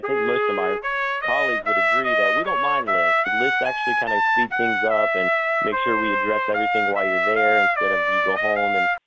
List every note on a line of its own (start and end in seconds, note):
0.02 0.82 G#4
0.82 1.21 C#5
1.21 1.62 D#5
1.65 2.04 E5
2.04 2.44 D#5
2.45 2.86 C#5
2.86 3.24 E5
3.24 3.65 F#5
3.65 4.05 G#5
4.06 4.47 A5
4.50 4.90 F#5
4.90 5.71 E5
5.72 6.53 C5
6.53 6.94 F5
6.95 7.35 E5
7.35 7.76 F5
7.76 8.36 D5
8.36 8.56 D#5
8.56 8.97 F5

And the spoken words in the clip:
think most of my colleagues would agree that we don't mind lists. Lists actually kind of speed things up and make sure we address everything while you're there instead of you go home and